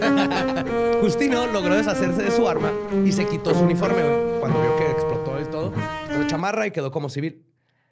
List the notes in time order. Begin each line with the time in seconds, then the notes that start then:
0.00 C#4
0.35 C4
0.68 A#3
1.29 D#4
1.61 D4
1.90 C4
2.23 A#3
2.59 G#3
2.89 G3
3.16 G#3
3.52 F3
3.86 A#3
4.49 D#3
5.78 D#4
6.08 D4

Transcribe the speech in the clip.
Justino logró deshacerse de su arma y se quitó su uniforme, güey. Cuando vio que explotó y todo, quitó la chamarra y quedó como civil.